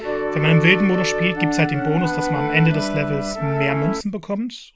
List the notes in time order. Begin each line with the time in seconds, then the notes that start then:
0.00 D3 F#4 A4 D5
1.34 D4 F#5
1.71 C#4
2.00 B3 B4
2.33 A3
2.69 G3 E5
3.34 A3 C#4 A4
3.66 E4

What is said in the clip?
Wenn man im wilden Modus spielt, gibt es halt den Bonus, dass man am Ende des Levels mehr Münzen bekommt.